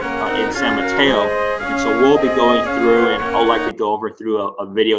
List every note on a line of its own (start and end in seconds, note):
0.00 0.25 A#3
0.00 0.26 C#4
0.00 0.54 A#4
0.00 0.53 F#5
0.25 0.52 C4
0.25 0.53 D#4
0.52 1.05 C#4
0.52 0.78 F4
0.52 0.81 G#4
0.52 1.07 F5
0.78 1.04 F#4
0.78 1.05 A#4
1.05 1.60 G#3
1.05 3.20 G#4
1.05 1.58 C5
1.05 1.59 D#5
1.59 2.16 C#4
1.59 2.13 C#5
1.59 2.12 F5
2.13 2.65 C4
2.13 2.65 D#5
2.13 2.66 D#5
2.65 2.91 C#4
2.65 3.71 C#5
2.65 3.18 F5
2.93 3.19 B3
3.18 3.71 A#3
3.18 3.48 C#4
3.18 3.71 F#5
3.48 3.71 D#4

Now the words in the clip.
uh, in San Mateo. And so we'll be going through and I'll likely go over through a, a video